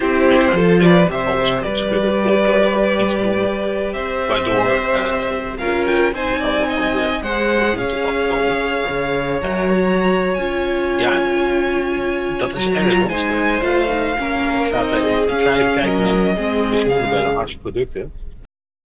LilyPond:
<<
  \new Staff \with { instrumentName = "violin" } { \time 4/4 \tempo 4 = 110 c''4. d''8 e''4 d''4~ | d''2.~ d''16 e''8.~ | e''2~ e''16 f''8 g''8 gis''8.~ | gis''4~ gis''16 fis''4 f''4.~ f''16~ |
f''4~ f''16 ais''4.~ ais''16 gis''4~ | gis''2. ais''4 | gis''4 f''2 dis''4 | f''4 dis''2 f''4 | }
  \new Staff \with { instrumentName = "violin" } { \time 4/4 g'4 a'8 b'8 c''4 b'4~ | b'2.~ b'16 c''8.~ | c''2~ c''16 ais'4 c''8 d''16~ | d''16 dis''4 c''4 cis''4.~ cis''16~ |
cis''1~ | cis''1 | c''2 ais'4. gis'8~ | gis'4 ais'4 gis'2 | }
  \new Staff \with { instrumentName = "viola" } { \time 4/4 e'4 f'4 g'2~ | g'1~ | g'2~ g'16 f'4 dis'8.~ | dis'4~ dis'16 gis'2~ gis'8.~ |
gis'4~ gis'16 fis'4.~ fis'16 f'4~ | f'2. fis'8 f'8 | dis'4 f'8 dis'8 cis'4 dis'4 | cis'2 c'4 gis4 | }
  \new Staff \with { instrumentName = "cello" } { \time 4/4 c'4 f4 c4 g4~ | g2.~ g16 c'8.~ | c'2~ c'16 cis'4 c'8.~ | c'4~ c'16 gis4 cis'4.~ cis'16~ |
cis'16 cis4 fis4.~ fis16 cis'4~ | cis'2. fis4 | gis4 a4 ais4 c'4 | cis'4 fis4 gis4 cis4 | }
>>